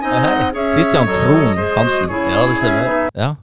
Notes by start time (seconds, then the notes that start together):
0.00 C4 D#4 D#5 G#5
0.26 F#5
0.51 C#4 G#4 C#5 E5
1.05 F#3 A4 D#5
1.56 G#3 G#4 C5
1.82 F#4
2.07 C#3 E4 G#4 C#5
2.60 C#4 E5
2.84 B3 D#4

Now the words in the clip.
Hei, hei. Kristian Krohn Hansen. Ja, det stemmer. Ja.